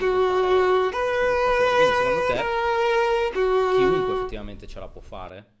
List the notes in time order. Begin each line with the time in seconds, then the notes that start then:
0.00 F#4
0.92 B4
2.36 A#4
3.35 F#4